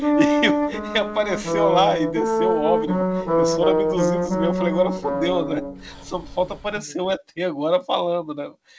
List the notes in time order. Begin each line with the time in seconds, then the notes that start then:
0.00 D4
0.71 G#3
1.43 E3
2.13 A3
2.87 F#3
3.26 E3
3.59 D#3
3.95 F3
4.28 F#3
5.01 C#3